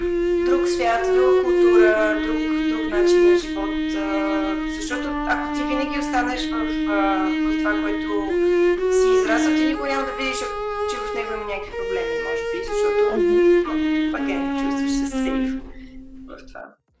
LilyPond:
\new Staff \with { instrumentName = "viola" } { \time 4/4 \tempo 4 = 123 f'2 fis'4 f'4 | dis'2 f'4 dis'4~ | dis'2 d'2~ | d'4 dis'2.~ |
dis'4 f'4 fis'4 dis'4 | gis'1 | ais'2 gis'4 f'4 | dis'4 cis'2 c'4 | }